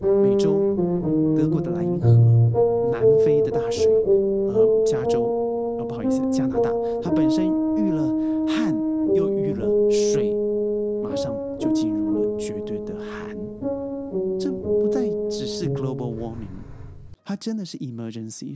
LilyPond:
\new Staff \with { instrumentName = "tuba" } { \time 4/4 \tempo 4 = 119 g4. f8 dis4 f4 | ais,4 ais4 a4 ais8 a8 | g4 a4 ais2 | c'4 ais4 dis'2~ |
dis'2 g4 gis4~ | gis2 cis'4 dis'4 | gis2. cis'4 | fis4 gis2 cis4 | }